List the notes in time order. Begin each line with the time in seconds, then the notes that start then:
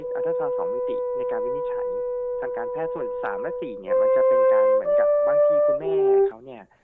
0.00 B4
3.87 C5
4.84 D5
5.82 G4